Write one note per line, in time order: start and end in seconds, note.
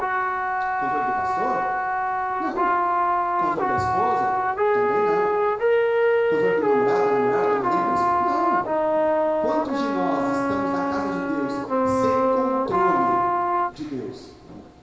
0.00 2.54 F#4
2.56 3.57 F4
3.59 4.57 F#4
4.57 5.58 G#4
5.59 6.61 A#4
6.61 7.63 G#4
7.63 8.64 F4
8.65 9.67 D#4
9.67 11.68 C#4
11.68 12.69 C4
12.71 13.72 F4